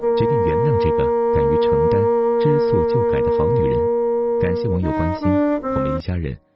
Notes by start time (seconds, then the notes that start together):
0.00 A#3
4.81 D#4
5.20 D4
5.62 C4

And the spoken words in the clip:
决定原谅这个敢于承担、知错就改的好女人。感谢网友关心，我们一家人。